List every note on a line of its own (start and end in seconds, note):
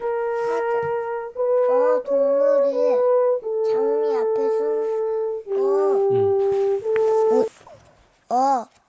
0.00 1.34 A#4
1.35 2.03 B4
2.05 2.71 C#5
2.71 3.40 B4
3.42 5.45 A4
5.45 6.81 G4
6.81 7.48 A4